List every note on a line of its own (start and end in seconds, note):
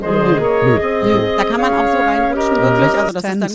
0.00 0.39 G#3
0.00 2.32 G#4
0.00 0.40 C5
0.00 1.56 D#5
0.39 0.78 A#3
0.39 0.80 C#5
0.80 1.56 C4
0.80 1.57 D#5
1.56 3.09 C#4
1.56 2.35 C#5
1.56 2.34 F5
2.32 3.09 G4
2.32 3.09 A#4
2.32 3.09 D#5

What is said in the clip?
Oder? Nö. Nö. Also, Nö, da kann man auch so reinrutschen, wirklich. Also das ist dann, ne?